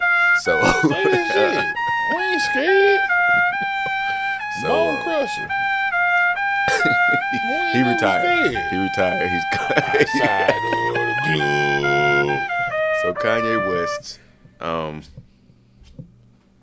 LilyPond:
\new Staff \with { instrumentName = "trumpet" } { \time 4/4 \tempo 4 = 137 f''4 fis''4 gis''2 | ais''4 gis''4 g''4 f''4 | g''2 gis''2~ | gis''8 g''4 f''4 g''4 f''8~ |
f''8 g''2 f''4 g''8~ | g''2. a''4 | ais''4 gis''4 g''4 f''4 | g''8 f''8 dis''4 d''2 | }